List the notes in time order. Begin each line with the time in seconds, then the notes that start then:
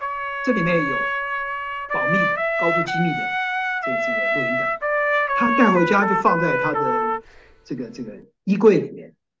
0.00 C#5
1.89 D5
2.36 E5
2.86 F#5
3.82 E5
4.81 D5
5.28 C#5
5.75 B4
6.00 A4
6.26 B4
6.74 A4